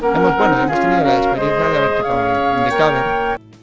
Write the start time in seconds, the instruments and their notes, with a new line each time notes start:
0.00 bassoon A#3, clarinet C#4, oboe A#4, flute F#5
0.37 bassoon C4, clarinet D#4
0.67 bassoon C#4, clarinet F4, oboe G#4, flute F5
1.01 clarinet F#4, oboe A#4
1.35 bassoon G#3, clarinet G#4, oboe C5, flute D#5
2.02 bassoon C#4, oboe C#5, flute F5
2.69 bassoon A#3, clarinet A#4, flute G5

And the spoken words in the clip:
Hemos, bueno, hemos tenido la experiencia de haber tocado en The Cover,